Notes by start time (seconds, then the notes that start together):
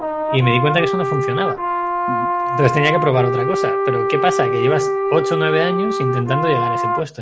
0.00 D#4
0.40 F4
0.78 G4
1.57 F4
3.13 G4
6.25 F4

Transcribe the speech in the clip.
y me di cuenta que eso no funcionaba. Entonces tenía que probar otra cosa. Pero ¿qué pasa? Que llevas 8 o 9 años intentando llegar a ese puesto.